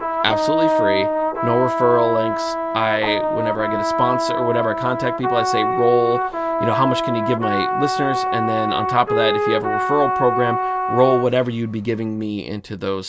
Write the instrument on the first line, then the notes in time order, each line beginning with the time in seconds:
trombone
0.00 E4
0.29 D#4
1.35 E4
3.05 D#4
3.58 E4
5.22 F#4
6.32 E4
7.41 F#4
9.07 G#4
9.63 F#4